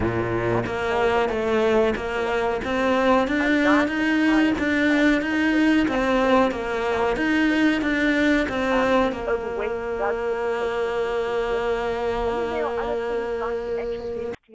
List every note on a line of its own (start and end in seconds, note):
0.00 0.64 A#2
0.66 1.29 A#3
1.29 1.94 A3
1.95 2.61 A#3
2.64 3.27 C4
3.27 3.88 D4
3.88 4.53 D#4
4.58 5.21 D4
5.21 5.86 D#4
5.88 6.51 C4
6.51 7.16 A#3
7.16 7.81 D#4
7.81 8.46 D4
8.48 9.12 C4
9.12 14.33 A#3